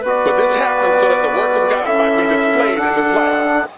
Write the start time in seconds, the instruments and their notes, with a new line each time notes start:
0.00 bassoon B3, trombone F#4, clarinet B4
0.07 trumpet D5
1.83 bassoon C#4, trombone E4, clarinet A4, trumpet E5
2.76 trombone D4, bassoon D4, trumpet F#5